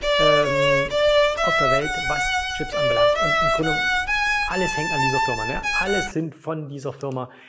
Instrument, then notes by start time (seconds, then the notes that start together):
violin
0.02 D5
0.43 C#5
0.90 D5
1.37 E5
1.81 F#5
2.71 D5
3.15 E5
3.62 F#5
4.07 G#5
4.50 A5
5.63 G#5
5.86 F#5